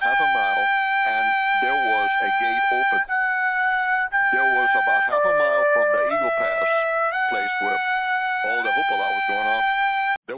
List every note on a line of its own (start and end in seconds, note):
0.00 3.05 G5
3.07 4.09 F#5
4.10 5.10 G5
5.10 6.10 D5
6.10 7.11 E5
7.12 8.64 F#5
8.64 10.16 G5